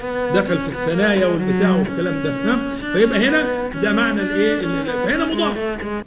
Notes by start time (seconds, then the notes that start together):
0.00 B3
0.46 C#4
0.73 B3
0.91 A#3
1.19 G#3
1.38 F#3
1.88 C#4
2.80 D4
3.01 C#4
3.25 B3
3.73 C#4
4.17 D4
4.63 C#4
4.86 B3
5.11 C#4
5.32 G#3
5.55 A3
5.81 G#3